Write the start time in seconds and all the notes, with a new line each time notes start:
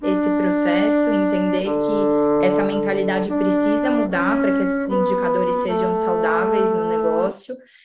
0.00 D4
1.64 D3
3.28 D4
4.09 C#4
4.88 B3
5.67 A3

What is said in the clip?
esse processo, entender que essa mentalidade precisa mudar para que esses indicadores sejam saudáveis no negócio.